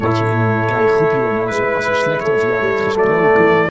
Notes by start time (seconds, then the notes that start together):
0.00 A2 E4 A4 C#5
0.77 A3
1.47 G#3 B4
2.19 A3 A4 C#5
2.60 G3
2.95 F#3 A3 D5
3.34 E3